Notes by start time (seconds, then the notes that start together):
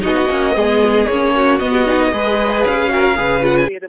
0.00 B3 D#4 F#4 D#5
0.29 A#3 C#4
0.55 G#3 B3 G#4
1.06 A#3 C#4 C#5
1.35 F#4
1.58 B3 D#5
1.86 D#4
2.11 G#3 G#4 B4
2.66 C#4 F5
2.88 F#4 A#4
3.15 C#3 G#4 B4
3.41 F4 F#5
3.57 G#5